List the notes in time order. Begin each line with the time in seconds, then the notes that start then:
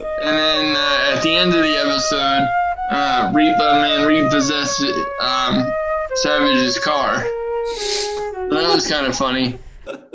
0.00 D#5
0.54 C#5
1.09 D#5
2.18 F5
2.75 F#5
3.32 F5
3.87 D#5
4.41 C#5
5.52 D#5
6.10 C5
6.64 C#5
7.20 A#4
7.76 G#4
8.32 F#4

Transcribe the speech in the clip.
and then uh, at the end of the episode, uh, Repo Man repossessed um, Savage's car. So that was kind of funny.